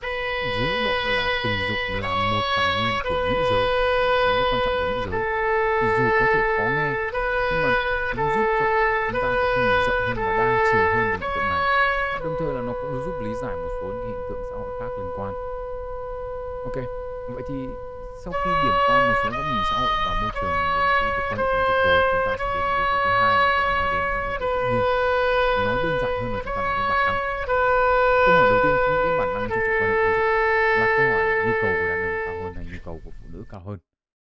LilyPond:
\new Staff \with { instrumentName = "oboe" } { \time 4/4 \tempo 4 = 59 b'2 cis''4 b'4~ | b'4 a'2 b'4 | a'4 b'4 a'4 cis''4 | b'1~ |
b'2 cis''4 dis''4 | cis''4 c''4 cis''2 | b'2 cis''4 b'4~ | b'4 a'2. | }